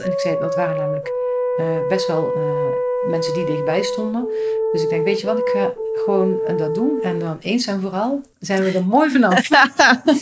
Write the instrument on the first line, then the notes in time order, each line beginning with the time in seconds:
horn
0.00 C#5
1.03 B4
4.19 A4
5.22 B4
5.76 A4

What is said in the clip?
En ik zei, dat waren namelijk best wel mensen die dichtbij stonden. Dus ik denk, weet je wat, ik ga gewoon eh, dat doen. En dan eens en vooral zijn we er mooi vanaf.